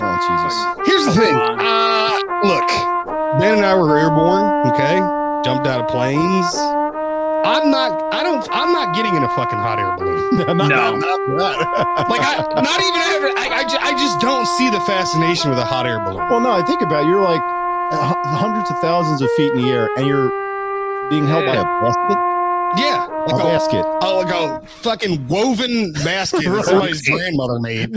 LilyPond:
\new Staff \with { instrumentName = "trombone" } { \time 4/4 \tempo 4 = 78 f'4 g'8 a'8 g'4 f'4 | dis'4 d'2~ d'8 dis'8 | f'8 d'8 dis'2 f'4~ | f'4 g'2 f'4 |
dis'8 f'8 g'8 e'8 f'2 | e'4 f'2.~ | f'4 ais'8 gis'8 g'2 | f'2 dis'2 | }